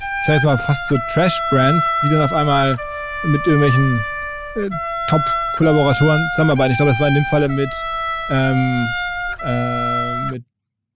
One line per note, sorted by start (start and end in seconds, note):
0.00 0.47 G5
0.47 0.92 F5
0.92 2.77 E5
2.77 4.64 D5
4.70 5.60 E5
5.60 6.54 F5
6.55 7.48 G5
7.48 8.42 E5
8.42 9.35 F5
9.38 10.32 E5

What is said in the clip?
ich sage jetzt mal fast so Trash-Brands, die dann auf einmal mit irgendwelchen äh, Top-Kollaboratoren zusammenarbeiten. Ich glaube, das war in dem Falle mit, ähm, äh, mit